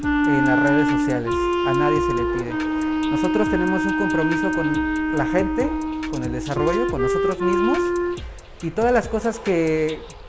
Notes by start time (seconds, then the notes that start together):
0.00 D4
1.23 F4
2.46 D#4
6.53 F4
6.94 G4
7.36 F4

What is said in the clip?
en las redes sociales. A nadie se le pide. Nosotros tenemos un compromiso con la gente, con el desarrollo, con nosotros mismos y todas las cosas que